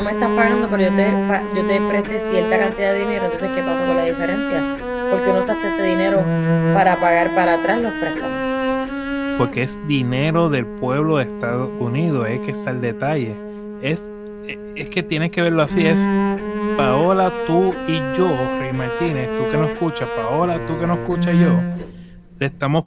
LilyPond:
\new Staff \with { instrumentName = "cello" } { \time 4/4 \tempo 4 = 88 gis4 g4 gis4 a4 | ais4 c'4 cis'4 b4 | e'4 e4 e'4. dis'8 | c'4 cis'4 gis2~ |
gis1~ | gis2. g4 | gis4 ais4 c'4. ais8 | a4 ais4 ais,4 f4 | }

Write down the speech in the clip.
me estás pagando, pero yo te, yo te presté cierta cantidad de dinero, entonces, ¿qué pasa con la diferencia? Porque no usaste ese dinero para pagar para atrás los préstamos. Porque es dinero del pueblo de Estados Unidos, es que está el detalle. Es, es que tienes que verlo así, es Paola, tú y yo, Rey Martínez, tú que no escuchas, Paola, tú que no escuchas yo, le estamos